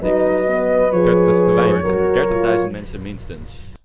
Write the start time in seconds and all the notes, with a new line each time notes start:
0.00 F#3 D#4 B4 D#5
0.47 B3
0.91 F3 G#4 C#5
1.82 F#3 F#4 A#4
2.27 F4